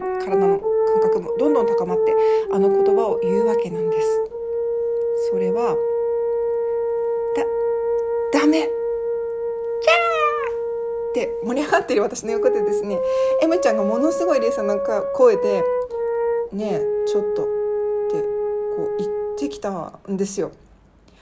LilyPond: \new Staff \with { instrumentName = "horn" } { \time 4/4 \tempo 4 = 98 fis'8 g'8 a'4 ais'4 a'4 | g'4 ais'4 a'4 ais'4~ | ais'1~ | ais'1~ |
ais'1 | gis'4 c''4 cis''2~ | cis''4 b'4 ais'4 gis'4~ | gis'1 | }